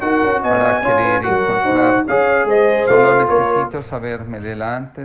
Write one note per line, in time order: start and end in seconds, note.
0.00 0.22 D#4
0.00 0.82 F#4
0.00 0.41 A#4
0.00 0.41 F#5
0.23 0.43 C#4
0.41 0.82 B3
0.41 0.82 D#5
0.41 1.23 G#5
0.82 1.23 C#4
0.82 1.23 F4
0.82 1.02 C#5
1.02 1.22 B4
1.23 1.64 F#3
1.23 2.05 F#4
1.23 1.64 A#4
1.23 2.05 F#5
1.64 2.05 D#4
1.64 2.05 C5
2.07 2.44 C#4
2.07 2.90 G#4
2.07 2.47 C#5
2.07 2.48 F5
2.44 2.86 G#3
2.44 3.28 C5
2.44 2.86 D#5
2.86 3.29 A3
2.86 3.72 F4
2.86 3.27 F5
3.28 3.70 A#3
3.28 3.70 A#4
3.28 3.69 C#5